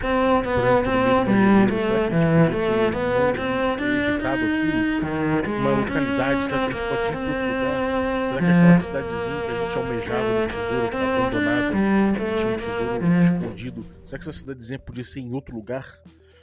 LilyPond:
\new Staff \with { instrumentName = "cello" } { \time 4/4 \tempo 4 = 143 c'4 b4 c'4 g4 | a4 e4 a4 b4 | c'4 d'4 dis'2 | dis4 gis4 cis'4. c'8 |
ais4 c'2. | f4 ais2. | a4 ais4 c'4 d'4 | g4 a4 ais4 f4 | }